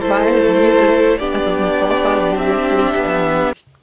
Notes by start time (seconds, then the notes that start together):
0.00 A3 E4 A4 C5
1.18 B3 D4 G4 D5
2.35 C4 E5
2.95 B3